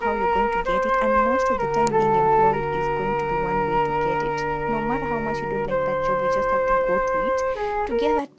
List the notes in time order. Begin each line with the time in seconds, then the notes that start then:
0.01 A#4
0.64 C5
1.58 A#4
1.91 A4
2.53 A#4
5.69 C5
7.55 G#4
7.89 A#4